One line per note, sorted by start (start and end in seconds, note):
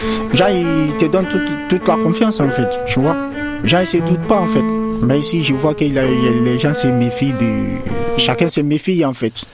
0.01 0.31 A3
0.32 0.62 B3
0.62 0.88 C#4
0.88 1.18 A3
1.23 1.81 D4
1.81 2.41 A3
2.46 3.01 B3
3.01 3.32 C#4
3.33 3.64 D4
3.65 3.96 E4
3.97 4.23 E3
4.23 5.42 A3
5.42 6.03 G#3
6.07 6.66 A3
6.66 7.27 B3
7.27 7.88 C4
7.89 8.49 A#3